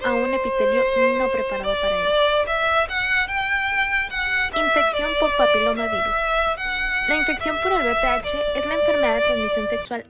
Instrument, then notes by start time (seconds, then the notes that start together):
violin
0.00 C5
1.63 D5
2.46 E5
2.89 F#5
3.27 G5
4.09 F#5
4.52 E5
4.93 D5
5.76 E5
6.56 F#5
7.40 E5
8.23 D5